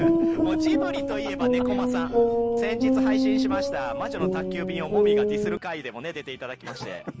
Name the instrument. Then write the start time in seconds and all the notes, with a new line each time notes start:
tuba
0.00 E4
0.38 D#4
0.72 C#4
1.40 B3
2.12 A#3
2.79 C4
3.49 C#4
4.20 F#3
4.89 G#3